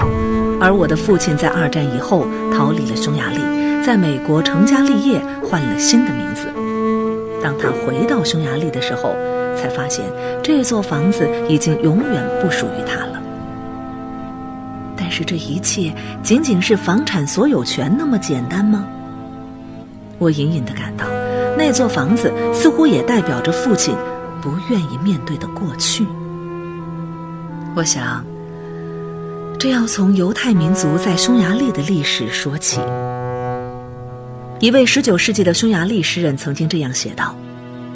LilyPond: \new Staff \with { instrumentName = "double bass" } { \time 4/4 \tempo 4 = 55 a4 b4 a4 d'4 | cis'4 d'4 a4 ais4 | b2 ais4 b4 | fis1~ |
fis2.~ fis16 b8.~ | b16 ais4 b4 e4.~ e16~ | e1 | fis2 b,2 | }